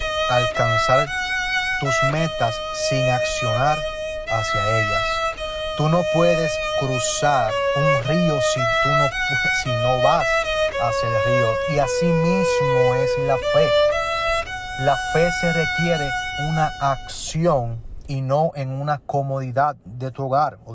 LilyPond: \new Staff \with { instrumentName = "violin" } { \time 4/4 \tempo 4 = 112 dis''4 e''4 fis''4. e''8 | dis''1 | e''2 dis''2~ | dis''2 cis''4 dis''4 |
e''4 fis''4 dis''4 e''8 dis''8 | cis''2 b'2~ | b'4 d''4 e''4 fis''4~ | fis''1 | }